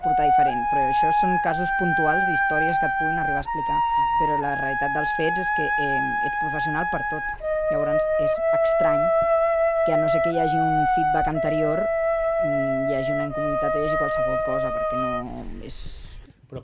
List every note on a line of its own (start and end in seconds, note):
0.00 0.47 F#5
0.47 1.45 G#5
1.45 3.42 G5
3.45 4.41 A#5
4.41 7.36 G#5
7.40 8.35 D#5
8.35 10.31 E5
10.31 11.30 F#5
11.33 13.28 E5
13.28 15.25 D#5